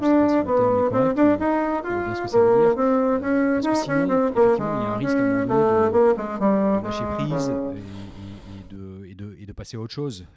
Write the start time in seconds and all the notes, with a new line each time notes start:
0.00 D4
0.45 B3
0.91 C4
1.15 D4
1.39 D#4
1.83 F4
2.31 A#3
2.75 C4
3.20 C#4
3.62 D#4
3.87 C#4
4.07 C4
4.35 A#3
4.57 G#3
5.01 C#4
5.48 A3
5.92 A#3
6.17 G#3
6.39 G3
6.82 G#3
7.29 C#3